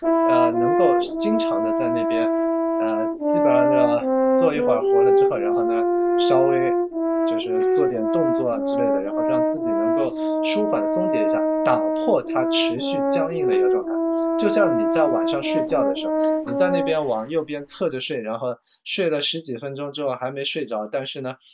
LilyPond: \new Staff \with { instrumentName = "horn" } { \time 4/4 \tempo 4 = 113 e'4 f'4 e'2~ | e'2 d'4. c'8~ | c'8 b8 g'4 f'2~ | f'4 e'4 fis'4 e'4 |
cis'4 dis'4 e'4 dis'4~ | dis'2. e'4 | cis'4 fis'4 e'2~ | e'4 dis'8 cis'8 dis'4 cis'4 | }